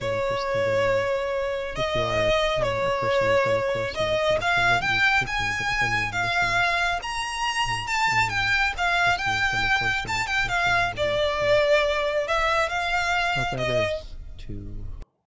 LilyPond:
\new Staff \with { instrumentName = "violin" } { \time 4/4 \tempo 4 = 137 cis''1 | dis''2 cis''2~ | cis''4 dis''4 f''4 g''4 | gis''2 f''2 |
ais''2 a''4 g''4 | f''4 g''2 a''8 g''8 | f''4 d''2. | e''4 f''2 dis''4 | }